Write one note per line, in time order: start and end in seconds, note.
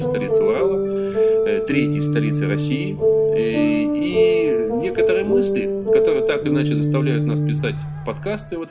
0.00 0.28 B3
0.28 0.56 A3
0.57 1.13 G3
1.13 1.68 A3
1.68 2.96 D3
2.99 3.53 A3
3.53 4.10 D4
4.12 4.69 A3
4.69 4.95 A#3
4.95 5.24 A3
5.28 5.85 G3
5.85 6.42 A3
6.42 7.56 D3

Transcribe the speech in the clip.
столице Урала, э, третьей столице России, и некоторые мысли, которые так или иначе заставляют нас писать подкасты вот